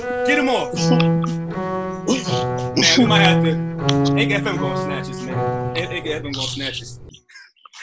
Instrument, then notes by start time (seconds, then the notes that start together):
double bass
0.00 B3
0.76 E3
1.53 F#3
2.28 B2
3.04 E3
3.80 C#3
4.57 F#3
5.33 B2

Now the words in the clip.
Get him off. Man, we might have to. Ain't FM gonna snatch us, man. Ain't ain't FM gonna snatch us.